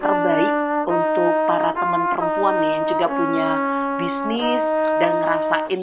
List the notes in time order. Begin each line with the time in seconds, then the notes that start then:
0.01 D4
0.88 D#4
1.75 F4
2.18 D#4
3.07 C#4
4.39 D#4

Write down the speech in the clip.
terbaik untuk para teman perempuan nih yang juga punya bisnis dan ngerasain